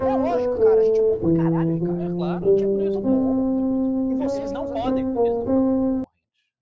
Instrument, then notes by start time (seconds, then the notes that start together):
tuba
0.00 C4
0.29 B3
0.57 A3
1.22 E3
1.80 F3
2.43 G3
3.03 C4
4.23 C#4
4.85 C4
5.15 A#3
5.46 C4